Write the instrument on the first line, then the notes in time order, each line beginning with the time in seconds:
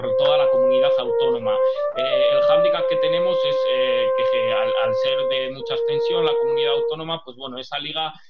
horn
0.00 C5
1.04 A#4
1.41 C5
1.74 D5
1.94 E5
2.11 D5
2.78 C5
5.59 A#4